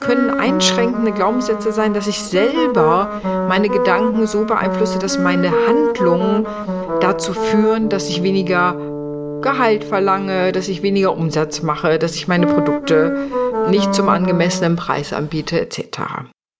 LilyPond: \new Staff \with { instrumentName = "bassoon" } { \time 4/4 \tempo 4 = 131 cis'4 fis4 gis2~ | gis4 cis'8 b8 ais8 gis8 fis4 | b4 gis4 fis4 cis'4 | ais4 b8 a8 gis8 fis8 e4 |
a4 d2.~ | d1~ | d2. d'4 | cis'4 b8 a8 g4 fis4 | }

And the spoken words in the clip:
können einschränkende Glaubenssätze sein, dass ich selber meine Gedanken so beeinflusse, dass meine Handlungen dazu führen, dass ich weniger Gehalt verlange, dass ich weniger Umsatz mache, dass ich meine Produkte nicht zum angemessenen Preis anbiete etc.